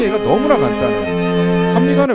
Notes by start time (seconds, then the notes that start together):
0.00 G#3 C4 G#4 D#5
1.04 F3 A4